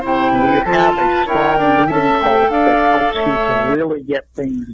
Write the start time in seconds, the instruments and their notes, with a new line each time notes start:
0.00 bassoon C3, clarinet E4, oboe C5, flute G5
0.34 oboe B4
0.64 bassoon F3, clarinet F4, oboe A4, flute A5
0.92 bassoon F4, oboe B4
1.25 bassoon E4, clarinet A#4, oboe C#5, flute G5
1.56 bassoon D4, oboe D5
1.86 bassoon C#4, clarinet A4, oboe E5, flute A5
2.21 bassoon A3, flute G5
2.49 bassoon D4, oboe D5, flute F5
3.14 bassoon A3, oboe C#5, flute E5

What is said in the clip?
And do you have a strong meeting pulse that helps you to really get things